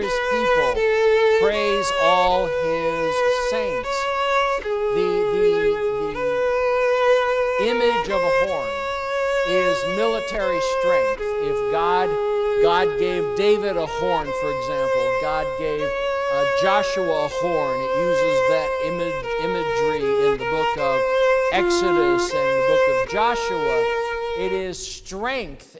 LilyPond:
\new Staff \with { instrumentName = "violin" } { \time 4/4 \tempo 4 = 78 b'4 a'4 cis''4 b'4~ | b'4 cis''4 gis'2 | b'2 ais'8 c''8 cis''4~ | cis''4. c''4 gis'4.~ |
gis'2 ais'8 c''4.~ | c''8 cis''2 c''4.~ | c''4 ais'4 gis'8 ais'8 c''4 | f'4 c''4 ais'2 | }